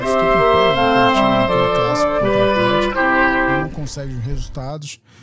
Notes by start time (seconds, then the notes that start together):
0.00 C4 G4 C5 E5
0.37 A#3
0.75 A3 C4 F5
1.12 G3 E5
1.46 F3 A4 D5
1.85 D3
2.20 G3 G4 B4
2.55 F4
2.93 C3 E4 G4 C5